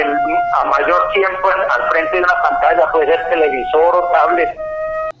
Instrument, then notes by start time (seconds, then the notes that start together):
flute
0.00 F5
0.58 D#5
1.14 C#5
1.67 D#5
2.27 F5
2.86 F#5
3.95 F5
4.55 D#5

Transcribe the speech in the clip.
a mayor tiempo al frente de una pantalla, puede ser televisor o tablet,